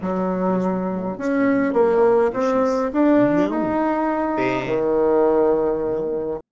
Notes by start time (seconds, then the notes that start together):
0.01 F#3
1.18 C#4
1.73 A#3
2.33 C4
2.92 D4
3.49 D#4
4.65 D#3